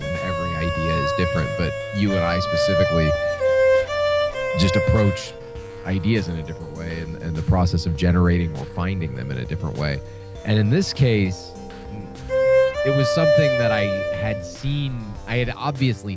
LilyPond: \new Staff \with { instrumentName = "violin" } { \time 4/4 \tempo 4 = 132 cis''1~ | cis''8 d''2. c''8~ | c''8 d''4 c''2 ais'8~ | ais'1~ |
ais'1~ | ais'1~ | ais'2. c''4 | d''1 | }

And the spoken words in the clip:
and every idea is different. But you and I specifically just approach ideas in a different way, and, and the process of generating or finding them in a different way. And in this case, it was something that I had seen. I had obviously